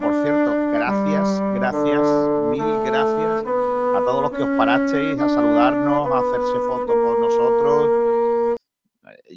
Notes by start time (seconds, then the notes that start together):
0.00 D4
0.86 G3
1.71 D3
2.57 A3
3.44 B3
4.31 C#4
5.16 D4
6.02 B3
6.86 A#3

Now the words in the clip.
por cierto. Gracias, gracias, mil gracias a todos los que os parasteis a saludarnos, a hacerse fotos con nosotros. Eh,